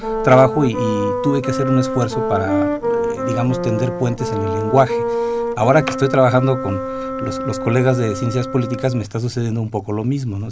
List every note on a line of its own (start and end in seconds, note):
0.00 0.70 A3
0.71 1.41 B3
1.41 2.09 C4
2.09 2.44 A3
2.44 2.79 D4
2.81 3.15 A#3
3.15 3.47 C4
3.47 4.17 F3
4.17 4.86 A3
4.86 5.56 A#3
5.58 9.06 C4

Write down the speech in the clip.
trabajo y, tuve que hacer un esfuerzo para, eh, digamos, tender puentes en el lenguaje. Ahora que estoy trabajando con los, los colegas de ciencias políticas me está sucediendo un poco lo mismo, ¿no?